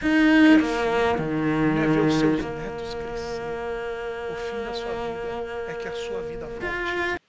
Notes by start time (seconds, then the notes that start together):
0.01 D#4
0.59 A#3
1.18 D#3
2.41 A#3
6.61 F4